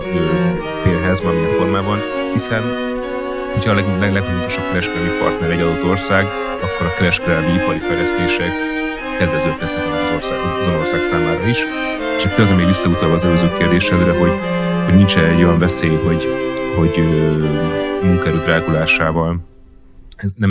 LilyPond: <<
  \new Staff \with { instrumentName = "violin" } { \time 4/4 \tempo 4 = 100 cis''4 dis''8 cis''8 b'4 cis''4 | dis''4 cis''2 dis''8 e''8 | fis''4 f''2 fis''4 | gis''4 f''4 g''4 gis''4 |
g''8 f''8 dis''4 f''4 g''4 | f''4 dis''4 d''4 c''4 | d''2 c''2~ | c''4 d''4 e''2 | }
  \new Staff \with { instrumentName = "violin" } { \time 4/4 ais'2 gis'4 fis'4~ | fis'1 | gis'2 cis''2 | c''4 ais'2 c''4 |
d''4 c''4. ais'4 dis''8 | c''8 d''4 c''4 b'8 c''4~ | c''4 b'4 g'2 | a'4 g'2. | }
  \new Staff \with { instrumentName = "viola" } { \time 4/4 fis'4 g'4 dis'8 e'8 dis'8 cis'8 | b4 cis'2 b8 cis'8 | dis'4 cis'4 gis'4 ais'4 | dis'4 f'4 dis'2 |
d'4 g'4 f'4 dis'4~ | dis'8 d'8 dis'16 f'16 g'8 gis'8 g'16 f'16 dis'8 f'16 g'16 | gis'4 g'8 f'8 e'2~ | e'4 d'4 c'2 | }
  \new Staff \with { instrumentName = "cello" } { \time 4/4 fis8 f8 dis4 gis4 ais4 | b2 ais4 b4 | c'4 cis'4. c'8 ais4 | c'4 d'4 dis'4 c'4 |
b4 c'4 d'4 dis'8 c'8 | a8 b8 c'8 dis8 f8 g8 gis8 g8 | f4 g4 c2 | a4 b4 c'2 | }
>>